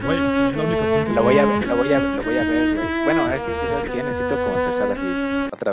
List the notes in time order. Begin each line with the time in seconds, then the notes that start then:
0.01 C#4
0.54 A3
1.06 G#3
1.64 C#4
2.22 D#4
2.76 E4
3.30 A#3
3.87 B3
4.96 C#4